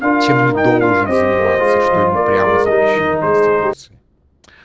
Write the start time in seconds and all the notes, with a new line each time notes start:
0.00 D4 F4 A#4 F5
0.53 D#4 G5
0.80 D4 F4 F5
1.05 C4 G4 C5 D#5
1.39 A#3
1.59 G#3 F4
1.91 F3
2.14 A#3 A#4 D5
2.44 G#3
2.65 G3 D#4 D#5
2.95 D#3
3.21 G#3 G#4 C5
3.62 G4